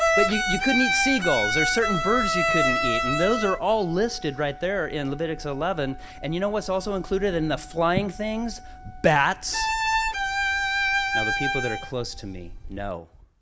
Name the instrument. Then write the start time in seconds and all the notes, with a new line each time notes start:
violin
0.00 E5
0.31 F#5
0.60 G5
1.21 F#5
1.81 E5
3.58 F#5
9.53 A5
10.13 G5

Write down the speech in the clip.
But you, you couldn't eat seagulls. There's certain birds you couldn't eat. And those are all listed right there in Leviticus 11. And you know what's also included in the flying things? Bats. Now, the people that are close to me know